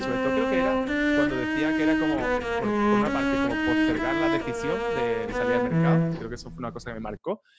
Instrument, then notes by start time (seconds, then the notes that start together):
cello
0.00 C4
0.87 D4
1.29 D#4
2.21 B3
2.41 A#3
2.62 G#3
3.06 C#4
3.51 D#4
3.97 E4
4.40 A#3
5.31 B3
5.70 E3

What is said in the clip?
Sobre todo creo que era cuando decía que era como por, una parte, como postergar la decisión de salir al mercado, creo que eso fue una cosa que me marcó,